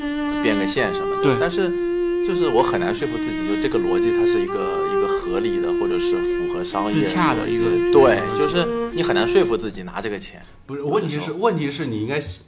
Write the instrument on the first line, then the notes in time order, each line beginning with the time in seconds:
viola
0.00 D4
0.76 G4
1.51 F4
2.98 D#4
3.73 F4
4.47 G4
5.21 F4
6.72 D#4
7.46 F4
8.17 G4
8.53 A#3
8.92 F4